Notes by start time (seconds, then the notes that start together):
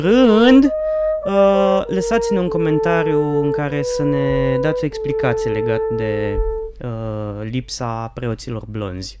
0.00 A#4
0.62 D#5
1.22 D5
1.53 C5
1.85 A#4
2.44 A4
3.67 B4
4.91 A4